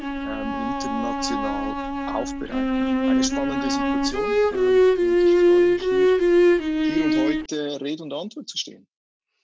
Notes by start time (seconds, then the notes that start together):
0.00 C#4
2.51 C4
3.29 C#4
4.12 G#4
4.54 F#4
4.96 F4
5.80 F#4
6.19 F4
6.59 D#4